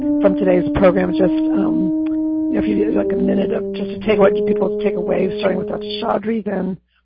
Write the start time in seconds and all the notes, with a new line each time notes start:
0.00 D4
1.02 D#4
3.00 G3
4.06 G#3